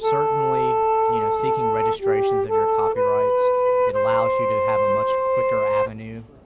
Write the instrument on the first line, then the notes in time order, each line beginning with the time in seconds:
saxophone
0.00 A4
1.97 G4
2.46 A4
2.94 B4
3.92 C5